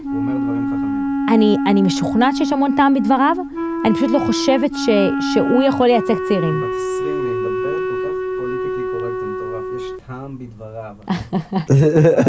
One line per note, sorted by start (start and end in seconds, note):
0.00 3.52 C#4
3.52 4.68 E4
4.68 5.86 C#4
5.88 9.99 F#4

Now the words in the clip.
הוא אומר דברים חכמים. אני, אני משוכנעת שיש המון טעם בדבריו, אני פשוט לא חושבת ש, שהוא יכול לייצג צעירים. בת 20 והיא מדברת כל כך פוליטיקלי קורקט, זה מטורף. יש טעם בדבריו.